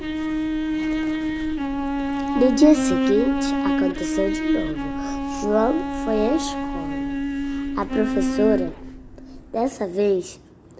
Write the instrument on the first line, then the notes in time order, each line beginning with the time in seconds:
viola
0.00 D#4
1.57 C#4
2.73 C4
3.13 C#4
3.95 D#4
4.74 C#4
7.88 C4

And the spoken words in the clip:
No dia seguinte, aconteceu de novo. João foi à escola. A professora, dessa vez,